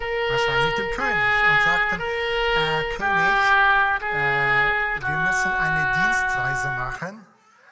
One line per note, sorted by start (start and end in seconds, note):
0.00 0.99 A#4
0.99 1.99 G#4
1.99 2.99 A#4
3.00 4.00 G4
4.00 5.00 G#4
5.01 6.98 F#4